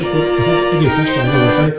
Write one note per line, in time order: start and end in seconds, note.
0.00 0.84 A#3
0.00 0.84 F4
0.00 0.83 D5
0.00 0.82 A#5
0.82 1.25 D#4
0.82 1.24 D#4
0.82 1.04 A#4
0.82 1.66 G5
1.06 1.24 C5
1.24 1.67 B3
1.24 1.66 D4
1.24 1.66 D5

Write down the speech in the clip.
akkor az eg- egész este az azzal telik,